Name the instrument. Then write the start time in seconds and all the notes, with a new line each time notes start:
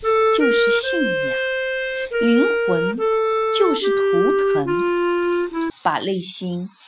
clarinet
0.02 A4
0.39 A#4
0.83 C5
2.10 A#4
2.97 A4
3.81 G4
4.64 F4
5.51 E4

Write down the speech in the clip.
就是信仰，灵魂就是图腾。把内心